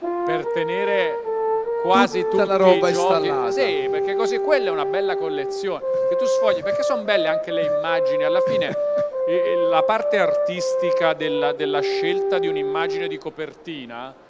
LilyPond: \new Staff \with { instrumentName = "horn" } { \time 4/4 \tempo 4 = 145 f'4 ais'2 a'4 | ais'4 a'4 g'2~ | g'1~ | g'2 c''2 |
d''4 dis''4 d''4 c''4~ | c''4 d''4 c''2 | d''4. c''4. b'4 | g'1 | }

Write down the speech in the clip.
per tenere quasi Tutta tutti la roba i giochi. installata. Sì, perché così quella è una bella collezione che tu sfogli, perché sono belle anche le immagini, alla fine la parte artistica della, della scelta di un'immagine di copertina